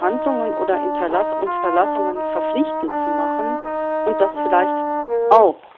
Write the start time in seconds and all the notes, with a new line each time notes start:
0.00 D#4
0.71 D4
1.11 D#4
1.46 F4
1.81 D4
2.15 D#4
2.90 D4
3.64 D#4
4.34 D4
5.06 A#3